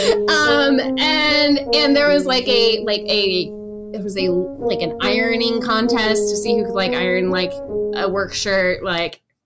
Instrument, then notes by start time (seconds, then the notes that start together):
tuba
0.00 G#3
0.45 A#3
0.82 C4
1.27 C#4
1.66 A#3
2.05 F#3
2.44 G#3
4.18 C#4
4.60 A#3
5.01 B3
5.84 A#3
6.02 G#3
6.45 A#3
6.85 B3
7.27 C#4
7.68 G#3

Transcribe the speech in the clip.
Um, and and there was like a like a it was a like an ironing contest to see who could like iron like a work shirt, like